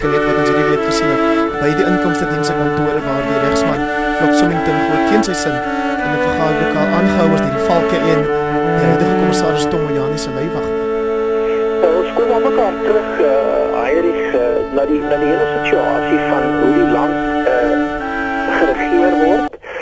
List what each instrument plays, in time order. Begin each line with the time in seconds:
0.00 cello D4 F#4, clarinet A4, flute D5
0.73 cello C#4 E4, flute E5
1.47 cello D4, flute F#5
1.54 cello D4
2.25 cello D3
2.99 cello A3 C#4, flute E5
3.75 cello D4, flute F#5
4.50 cello C#4 E4, flute G5
5.23 cello D4, flute F#5
5.63 cello C#4
5.98 cello B3, clarinet B4
6.37 cello A3
6.74 cello G3, flute E5
7.48 cello A3 C#4, clarinet A4
8.24 cello D3 D4, flute F#5
8.62 cello E3
8.99 cello F#3
9.38 cello D3
9.72 cello A3 C#4, flute E5
14.99 cello D3 D4, flute F#5
17.25 cello D4
17.98 cello C#4 E4, flute G5
18.74 cello D4, flute F#5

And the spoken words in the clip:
kan hê wat ons hierdie week gesien het by die inkomste dienste kantore waar die regsman Flok Summington glo teen sy sin in 'n vergaderlokaal aangehou is deur die valke en die huidige kommissaris Tom Ojani se leiwag nie. Nou, ons kom aan mekaar terug uh Heinrich uh, na die na die hele situasie van hoe die land uh geregeer word,